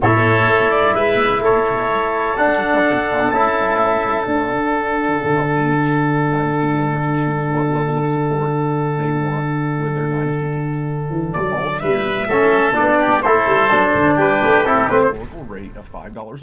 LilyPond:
<<
  \new Staff \with { instrumentName = "trumpet" } { \time 4/4 \tempo 4 = 127 cis''4. d''8 e''4 cis''4~ | cis''4 fis''2 a''4 | e''4 fis''2.~ | fis''1~ |
fis''1~ | fis''1 | d''4 e''2 d''4 | c''2 b'4 a'8 b'16 c''16 | }
  \new Staff \with { instrumentName = "oboe" } { \time 4/4 a'2 b'4 a'4~ | a'1~ | a'1~ | a'1~ |
a'1~ | a'1~ | a'4 b'4 a'4. g'8 | a'2 g'2 | }
  \new Staff \with { instrumentName = "trombone" } { \time 4/4 e'1~ | e'4 d'2 e'4~ | e'4 d'2.~ | d'1~ |
d'1~ | d'1~ | d'2 cis'4 d'4 | e'4 d'2 e'8 c'8 | }
  \new Staff \with { instrumentName = "tuba" } { \time 4/4 a,4 a4 gis4 a4~ | a4 d'2 cis'4~ | cis'4 d'2 d4~ | d1~ |
d1~ | d2.~ d8 e8 | fis4 g4 a4 b4 | a8 g8 fis8 d8 g8 a8 c'8 a8 | }
>>